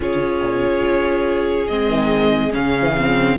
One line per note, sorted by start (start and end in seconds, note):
0.00 1.68 C#4
0.00 1.69 F4
0.00 3.37 G#4
0.00 1.67 C#5
1.67 2.54 G#3
1.67 2.51 C4
1.67 2.52 D#5
2.51 3.37 C#3
2.51 2.93 C#4
2.51 3.37 F5
2.98 3.37 C4